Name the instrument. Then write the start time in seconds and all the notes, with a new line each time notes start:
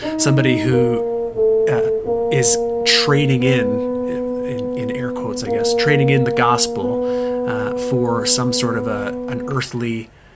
tuba
0.02 D#4
0.70 A#3
1.35 A3
2.05 A#3
3.39 B3
5.45 A#3
6.80 B3